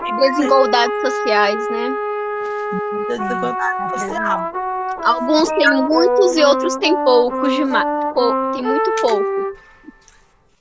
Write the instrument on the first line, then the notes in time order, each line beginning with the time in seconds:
trombone
0.00 F4
0.43 G#4
3.18 F#4
4.11 E4
4.53 F#4
4.98 E4
5.46 D#4
5.93 B3
6.35 C4
6.81 D4
7.29 C4
7.69 D4
8.17 C4
8.64 A4
9.08 G4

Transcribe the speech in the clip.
desigualdades sociais, né? Muita Sim, desigualdade social. presente. Alguns têm muitos e outros têm poucos demais. Tem muito pouco.